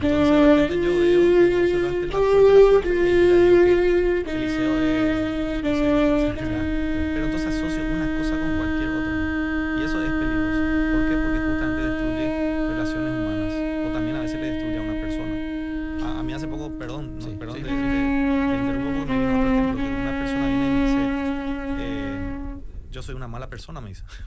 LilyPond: \new Staff \with { instrumentName = "viola" } { \time 4/4 \tempo 4 = 85 d'4 f'2 g'4 | f'2 dis'2 | d'4 dis'2.~ | dis'1~ |
dis'1~ | dis'1~ | dis'4 cis'2 c'4 | cis'1 | }